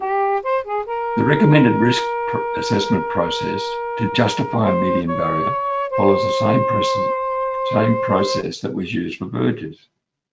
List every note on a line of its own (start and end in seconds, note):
0.00 0.42 G4
0.42 0.63 C5
0.64 0.85 G#4
0.85 4.62 A#4
4.62 5.04 C5
5.05 5.89 C#5
5.89 8.43 C5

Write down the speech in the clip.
The recommended risk assessment process to justify a median barrier follows the same process, same process that was used for verges.